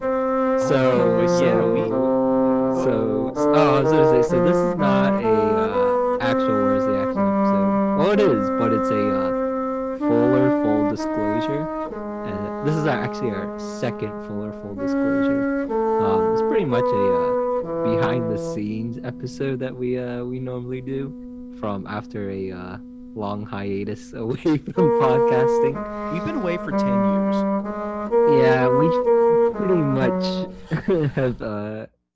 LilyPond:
\new Staff \with { instrumentName = "bassoon" } { \time 4/4 \tempo 4 = 63 c'4 f4 c4. d8 | dis8 f8 g8 a8 b8 c'4 g8~ | g8 c'2 d'4 dis'8~ | dis'8 gis2. cis'8~ |
cis'8 a4 b4 e4 b8~ | b1~ | b2 ais4 gis4 | g4 gis8 ais8 b8 ais8 gis8 fis8 | }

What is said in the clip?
Oh, So, yeah, so, we- yeah. Oh, so, oh, I was gonna say, so this is not a uh actual Where's the Action episode. Well, it is, but it's a uh fuller full disclosure. Uh, this is our, actually our second fuller full disclosure. Um, it's pretty much a uh, behind the scenes episode that we uh we normally do from after a uh long hiatus away from podcasting. we've been away for 10 years. Yeah, we pretty much have uh